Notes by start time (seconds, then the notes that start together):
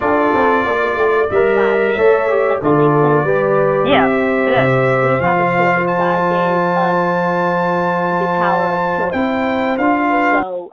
0.00 D4 F4 A4 D5
0.34 C4
0.64 A#3 D5
0.96 A3
1.30 G3 A#4 E5
1.95 A3 A4 C#5
2.29 G4
2.60 D3 F4 A4 D5
3.24 G3 G4 B4
3.90 C4 C5 E5
4.55 C3
5.20 F3 F4 F5
5.87 A5
9.11 C4 E4 G5
9.77 D4 F4 F5
10.09 B4